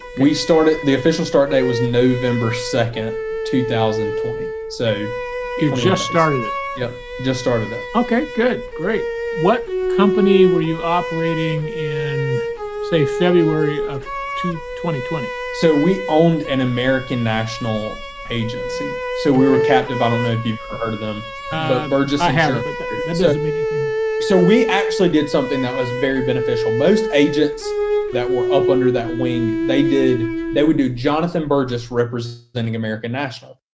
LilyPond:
\new Staff \with { instrumentName = "viola" } { \time 4/4 \tempo 4 = 62 b'4. ais'8 b'4 a'4~ | a'4 b'4 cis''4 b'4~ | b'4 ais'4 fis'4 b'4 | ais'4 gis'4. cis''8 b'4~ |
b'4 cis''2 b'4 | a'8 b'8 cis''2 b'4 | a'2 b'4 a'4~ | a'8 gis'8 fis'4 e'2 | }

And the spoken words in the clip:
Okay. We started, the official start date was November 2nd, 2020. So you just days. started it. Yep. Just started it. Okay. Good. Great. What company were you operating in, say, February of 2020? So we owned an American National agency. So we okay. were captive. I don't know if you've ever heard of them. Uh, but Burgess I haven't, but that, that doesn't so, mean anything. So we actually did something that was very beneficial. Most agents that were up under that wing, they did they would do Johnathan Burgess representing American National.